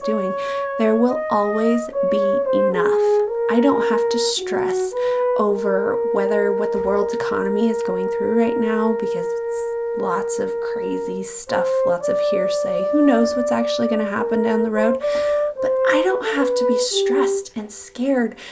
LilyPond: \new Staff \with { instrumentName = "horn" } { \time 4/4 \tempo 4 = 110 cis''2 dis''4. cis''8~ | cis''8 c''8 gis'4 ais'2 | fis'4 b'4 ais'2~ | ais'1~ |
ais'1~ | ais'4 c''4 d''2~ | d''2 ais'4 c''8 d''8~ | d''8 c''4 b'16 a'16 b'4 g'4 | }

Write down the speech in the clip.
doing, there will always be enough. I don't have to stress over whether what the world's economy is going through right now because it's lots of crazy stuff, lots of hearsay. Who knows what's actually going to happen down the road? But I don't have to be stressed and scared